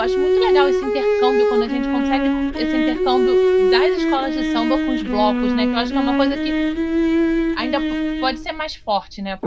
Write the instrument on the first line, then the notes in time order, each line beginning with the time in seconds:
viola
0.00 F#4
0.81 G#4
1.67 C#4
2.54 D#4
2.94 F#4
3.96 E4
4.20 D#4
5.06 B3
5.90 C#4
6.33 D#4
6.75 E4
7.57 D#4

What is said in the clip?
acho muito legal esse intercâmbio, quando a gente consegue esse intercâmbio das escolas de samba com os blocos, né? Que eu acho que é uma coisa que ainda pode ser mais forte, né?